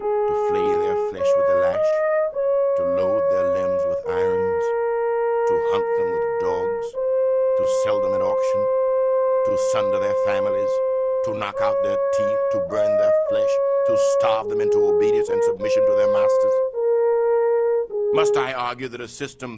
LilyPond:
\new Staff \with { instrumentName = "horn" } { \time 4/4 \tempo 4 = 104 gis'2 cis''4 dis''4 | cis''2. ais'4~ | ais'1 | c''1~ |
c''1 | cis''2 dis''4 cis''4~ | cis''4 gis'4. ais'8 c''4~ | c''4 ais'2 gis'4 | }